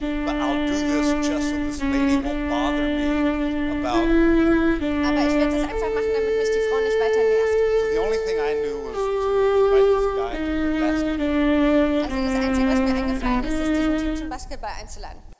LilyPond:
\new Staff \with { instrumentName = "viola" } { \time 4/4 \tempo 4 = 134 d'1 | cis'4 d'2.~ | d'8. e'2 d'4~ d'16~ | d'8. a'2.~ a'16~ |
a'1 | g'2. dis'4~ | dis'4 d'2 c'4~ | c'4. b8 dis'2 | }